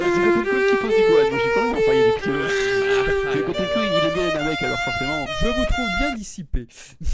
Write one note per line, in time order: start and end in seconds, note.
0.00 0.44 F4
0.44 0.88 G4
0.88 1.30 A4
1.30 1.74 A#4
1.75 2.19 A4
2.21 3.52 G4
3.53 4.15 D5
4.15 4.37 D#5
4.38 5.26 F5
5.26 5.69 D#5
5.71 6.15 F5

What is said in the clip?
C'est Gotenku qui pose du Gohan, moi j'y peux rien. Enfin, il y a du Piccolo. Ah, Mais là, Gotenku, là, là. il aime bien les Namek, alors forcément, Je vous trouve bien dissipé.